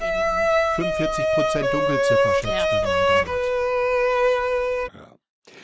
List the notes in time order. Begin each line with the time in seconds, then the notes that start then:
0.00 E5
0.80 D#5
1.62 C#5
2.44 D#5
2.84 C#5
3.26 B4